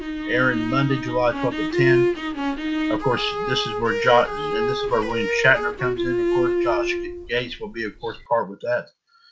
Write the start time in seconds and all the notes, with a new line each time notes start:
0.00 D#4
1.31 C#4
1.51 D#4
1.72 F4
2.15 D#4
2.34 C#4
2.57 D#4
3.00 G#4
3.85 A#4
4.25 G#4
4.92 A#4
5.02 B4
5.10 A#4
5.54 G#4
5.78 F#4
5.96 F4